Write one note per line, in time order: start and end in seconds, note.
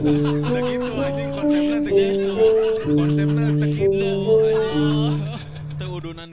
0.00 0.45 D3
0.45 0.93 B3
0.96 1.40 C#4
1.40 1.87 D4
1.89 2.35 G3
2.35 2.82 A3
2.84 3.78 D3
3.78 4.25 G3
4.25 4.71 A3
4.71 5.18 D3